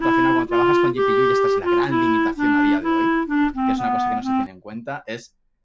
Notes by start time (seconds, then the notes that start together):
0.00 E4
0.48 F4
0.94 G4
1.62 F4
1.87 E4
2.35 D4
2.80 E4
3.27 D4
3.53 C4
3.76 B3
4.22 C4